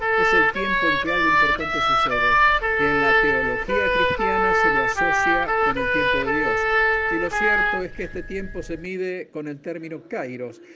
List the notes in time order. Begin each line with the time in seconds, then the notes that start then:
0.00 A4
0.55 C#5
1.06 D5
1.59 E5
2.10 D5
2.61 A4
3.68 B4
4.18 A4
4.95 G4
5.46 A4
5.75 B4
6.25 A4
7.31 G#4